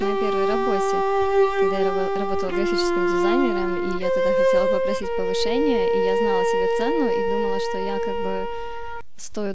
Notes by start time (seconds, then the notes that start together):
0.00 G4
2.50 F4
4.01 C5
5.01 A#4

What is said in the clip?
моей первой работе, когда я работала графическим дизайнером, и я тогда хотела попросить повышения, и я знала себе цену и думала, что я как бы стою